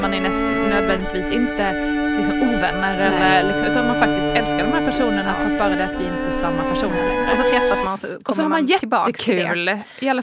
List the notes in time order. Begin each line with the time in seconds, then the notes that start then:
0.00 A3 C#4 A4 E5
1.00 D4 F#5
2.97 D3
4.96 D4
5.93 C4
6.89 B3 B4 G#5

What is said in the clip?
man är näst, nödvändigtvis inte liksom ovänner eller liksom, utan man faktiskt älskar de här personerna ja. fast bara det att vi inte är samma personer Nej. längre. Och så träffas man och så kommer och så har man, man jättekul, i alla